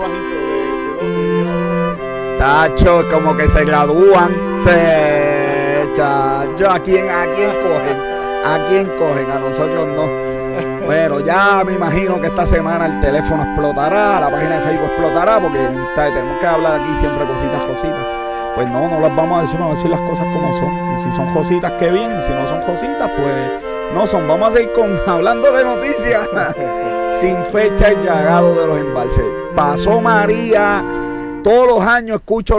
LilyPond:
<<
  \new Staff \with { instrumentName = "flute" } { \time 4/4 \tempo 4 = 61 c''4. d''8 e''4 d''4~ | d''4 c''2 e''4 | g''4 e''2 d''4~ | d''4 g''2. |
a''2 g''2 | a''2 f''2 | dis''4 d''2 f''4 | dis''8 d''8 c''2 ais'4 | }
  \new Staff \with { instrumentName = "violin" } { \time 4/4 g'4 a'8 b'8 c''2 | b'4 g'2 c''4 | d''4 c''2 b'4~ | b'2 c''2~ |
c''4 d''2 c''4~ | c''2 d''4 ais'4 | c''4 f'2 c''4 | ais'2 a'4 f'4 | }
  \new Staff \with { instrumentName = "clarinet" } { \time 4/4 e'4 f'4 g'4 a'4 | g'8 f'8 e'2 g'4~ | g'1~ | g'4 d'4 e'8 f'8 g'8 e'8 |
f'2. e'4 | f'2.~ f'8 g'8 | a'4 ais'2 f'4 | g'2 f'8 dis'8 d'4 | }
  \new Staff \with { instrumentName = "cello" } { \time 4/4 c'4 f4 c4 f4 | g4 c2 c'4 | b4 c'4 c4 g4~ | g2 c'8 d'8 e'8 c'8 |
f'8 e'8 d'8 c'8 ais4 c'4 | f2 ais8 c'8 d'4 | c'4 ais2 a4 | g8 f8 dis4 f4 ais,4 | }
>>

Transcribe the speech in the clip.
bajito de, de, de grado 12 Tacho, como que se gradúan. chacho, ¿a quién, ¿a quién cogen? ¿A quién cogen? A nosotros no. Bueno, ya me imagino que esta semana el teléfono explotará, la página de Facebook explotará, porque tenemos que hablar aquí siempre cositas, cositas. Pues no, no las vamos a decir, vamos a decir las cosas como son. Y si son cositas, qué bien. Y si no son cositas, pues no son. Vamos a seguir con hablando de noticias sin fecha y llegado de los embalses. Pasó María todos los años escucho